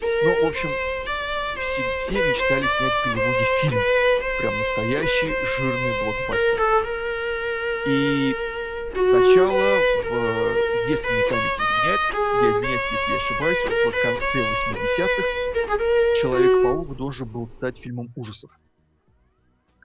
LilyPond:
\new Staff \with { instrumentName = "viola" } { \time 4/4 \tempo 4 = 114 ais'4 c''4 d''4 c''4 | b'8 c''8 d''4 c''4 b'4 | c''4. b'8 c''2 | ais'8 a'8 ais'2.~ |
ais'4 fis'4 b'4 ais'4~ | ais'4 b'8 cis''8 dis''4 gis'4 | cis''4. b'8 ais'8 b'8 cis''4 | b'4. ais'16 gis'16 ais'4 fis'4 | }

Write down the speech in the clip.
Но, в общем, все, все мечтали снять в Голливуде фильм. Прям настоящий жирный блокбастер. И сначала, в, если мне память не изменяет, я извиняюсь, если я ошибаюсь, в конце 80-х Человек-паук должен был стать фильмом ужасов.